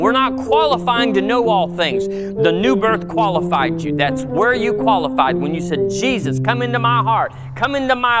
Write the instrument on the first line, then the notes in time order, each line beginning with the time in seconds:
tuba
0.00 C4
0.46 A3
0.69 F3
0.96 C4
1.43 F3
1.89 G3
2.36 A3
2.62 G3
2.87 F3
3.10 E3
3.33 F3
3.60 E3
3.82 D3
4.06 C4
4.29 B3
4.54 G#3
4.78 C4
5.27 F3
5.74 G3
6.21 C3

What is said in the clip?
We're not qualifying to know all things. The new birth qualified you. That's where you qualified when you said, Jesus, come into my heart, come into my